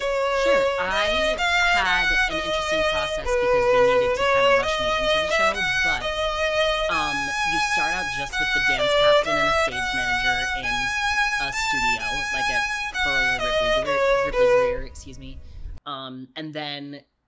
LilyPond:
\new Staff \with { instrumentName = "violin" } { \time 4/4 \tempo 4 = 130 cis''2 dis''4 f''4 | fis''4 dis''2 b'4~ | b'4 cis''4 dis''4. e''8 | fis''4 dis''2 gis''4~ |
gis''2 fis''4 d''4 | e''4 fis''2 gis''4~ | gis''4 a''4 gis''2 | fis''4 dis''4 cis''4 b'4 | }